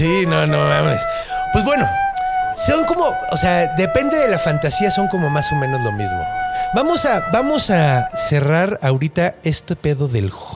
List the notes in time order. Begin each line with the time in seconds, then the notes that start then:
0.03 B4
0.22 C#5
0.45 D#5
0.82 E5
1.27 F#5
1.70 G5
2.12 F#5
2.55 E5
2.98 F#5
3.80 E5
4.69 F#5
5.11 G#5
5.96 F#5
6.79 E5
7.67 F#5
8.11 E5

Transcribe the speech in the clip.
no, no mames. Pues bueno, son como, o sea, depende de la fantasía, son como más o menos lo mismo. Vamos a, vamos a cerrar ahorita este pedo del,